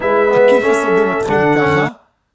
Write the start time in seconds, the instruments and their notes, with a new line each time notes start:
0.00 tuba G#3, trombone E4, horn B4, trumpet E5
0.29 trombone B3
0.61 tuba A3, trombone C#4, horn A4
1.27 tuba D3, trombone D4, trumpet F#5
1.58 trombone C#4